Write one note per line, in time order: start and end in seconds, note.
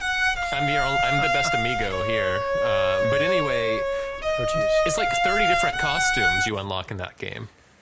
0.00 0.36 F#5
0.36 1.90 F5
1.91 4.21 C#5
4.22 4.98 D#5
4.98 5.72 F5
5.72 6.49 F#5